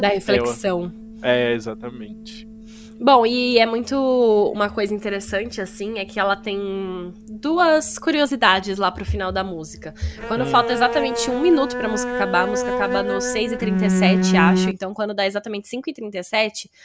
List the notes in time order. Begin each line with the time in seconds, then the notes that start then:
0.00 A3
10.21 A#3
11.33 B3
13.61 F#3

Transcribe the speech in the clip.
Da reflexão. É, é, exatamente. Bom, e é muito uma coisa interessante, assim, é que ela tem duas curiosidades lá pro final da música. Quando hum. falta exatamente um minuto pra música acabar, a música acaba no 6h37, acho. Então, quando dá exatamente 5h37,